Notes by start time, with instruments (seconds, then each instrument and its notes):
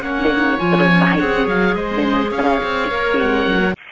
0.00 cello A#3, clarinet C#4, oboe C#5 F#5
0.30 clarinet D#4
0.57 cello F3, clarinet F4, oboe G#5
0.89 clarinet C#4
1.18 cello C4, clarinet G#4, oboe F#5
1.47 cello F#3, oboe F5
1.74 cello G#3, oboe C5 D#5
2.31 cello C#4, oboe C#5 F5
2.62 cello C4
2.89 cello A#3, clarinet A#4
3.18 cello G#3, oboe F#5
3.46 cello F#3